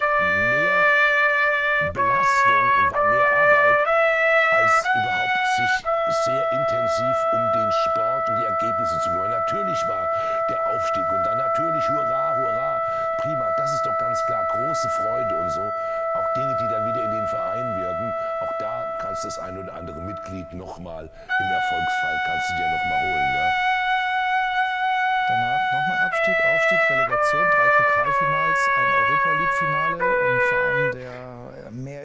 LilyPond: \new Staff \with { instrumentName = "trumpet" } { \time 4/4 \tempo 4 = 62 d''2 cis''4 d''4 | e''4 fis''4 e''2~ | e''1~ | e''1~ |
e''1~ | e''2 fis''2~ | fis''2. e''4 | d''4 cis''2 b'4 | }